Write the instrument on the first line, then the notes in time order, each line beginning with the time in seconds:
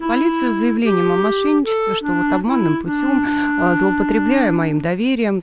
clarinet
0.00 E4
0.83 G4
1.63 A4
2.01 D4
2.46 E4
2.84 D4